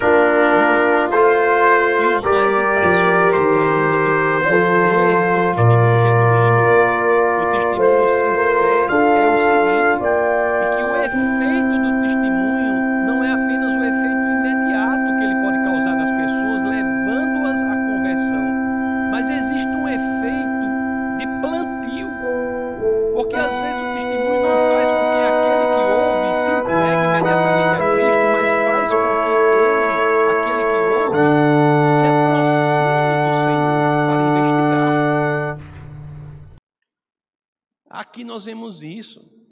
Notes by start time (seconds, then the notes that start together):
0.00 A#3 D4 F4 A#4
1.10 A3 F4 C5
2.21 G3 G4 A#4 D5
2.82 F3
3.32 D#3 C5
4.42 F3 F4
4.49 A4
5.56 A#2 A#4 D5
6.67 A#3
7.75 A3 C5
8.35 A#4
8.88 D4 A4 F5
10.00 A#3 D5 G5
11.09 C4 E4 C5
22.20 B3
22.78 A3
23.31 B3 B4 F#5
24.42 D#4
26.66 E3 E4 G#5
27.23 D#4 F#5
27.77 G#3 E4 E5
28.89 A3 A4 C#5
31.11 D3 D4 F#5